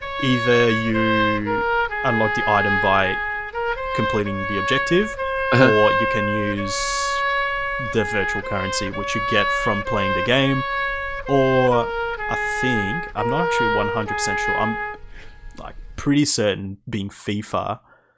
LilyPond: \new Staff \with { instrumentName = "oboe" } { \time 4/4 \tempo 4 = 128 cis''2 c''4 ais'4 | gis'2.~ gis'8 ais'8 | c''4 cis''2 c''4~ | c''2 cis''2~ |
cis''4 gis'4 c''4 cis''4~ | cis''4 c''4 cis''2 | c''4 ais'4 gis'2 | ais'2 gis'2 | }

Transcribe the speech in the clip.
either you unlock the item by completing the objective, Uh-huh. or you can use the virtual currency which you get from playing the game, or I think I'm not actually one hundred percent sure. I'm like pretty certain being FIFA